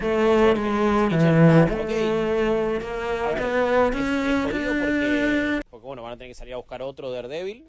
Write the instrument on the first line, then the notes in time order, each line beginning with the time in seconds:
cello
0.01 A3
0.56 G#3
1.11 E3
1.69 A3
2.80 A#3
3.38 B3
3.93 C#4
4.51 D4